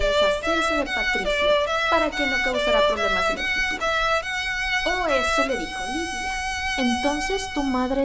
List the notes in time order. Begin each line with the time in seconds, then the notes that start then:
0.00 D5
0.42 E5
0.85 F#5
1.24 D5
1.66 E5
2.12 F#5
2.53 D5
2.97 E5
3.36 F#5
3.80 E5
4.22 F#5
5.08 E5
5.49 F#5